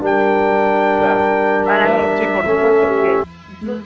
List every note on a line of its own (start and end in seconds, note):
0.00 2.43 G3
0.00 2.44 D4
0.00 2.44 A#4
0.00 1.65 G5
1.65 3.24 E5
2.44 3.24 A3
2.44 3.24 C#4
2.44 2.86 A4
2.86 3.24 G4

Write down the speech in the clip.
Entonces, Claro. para Claro, mí... sí, por supuesto. Que.